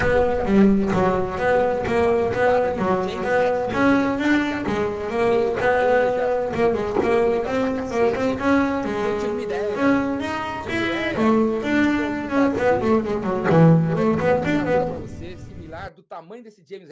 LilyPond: \new Staff \with { instrumentName = "double bass" } { \time 4/4 \tempo 4 = 129 b4 g4 fis4 b4 | ais4 b4 fis4 b4 | cis'4 d'4 gis4 ais4 | b2 ais8 gis8 ais4 |
c'4 ais8 c'8 cis'4 gis4~ | gis4 cis'4 dis'4 e'4 | a4 d'4. cis'8 b8 a8 | gis8 fis8 e4 a8 b8 d'8 b8 | }